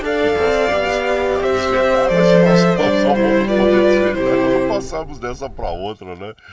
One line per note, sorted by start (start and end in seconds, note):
0.00 0.34 D4
0.00 0.70 A4
0.00 1.42 D5
0.00 1.42 F5
0.38 0.71 C4
0.71 1.40 B3
0.71 2.09 G4
1.40 2.09 C4
1.40 3.47 C5
1.40 2.08 E5
2.08 2.79 F3
2.08 2.78 A4
2.08 2.42 D5
2.45 2.76 E5
2.76 4.14 G3
2.76 3.12 D4
2.76 3.10 D5
3.15 3.48 E4
3.15 3.47 C5
3.47 4.14 F4
3.47 4.16 B4
3.47 4.13 D5
4.13 4.83 C3
4.13 4.83 E4
4.13 4.86 G4
4.13 4.82 C5